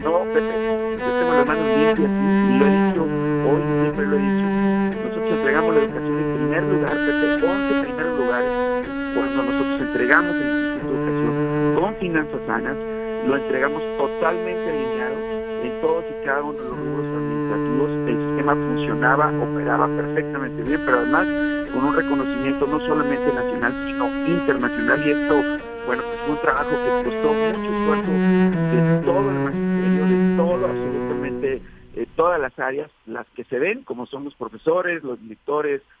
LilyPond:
\new Staff \with { instrumentName = "cello" } { \time 4/4 \tempo 4 = 61 a4 b8 a8 g4 d4 | g4 a4 d4 d'8 cis'8 | b4 cis'4 d'4 d4 | a1~ |
a4 d2.~ | d4 d'4 cis'4 b4 | cis'4 d'4 ais4 b8 a8 | gis8 fis8 e8 cis8 fis4 b,4 | }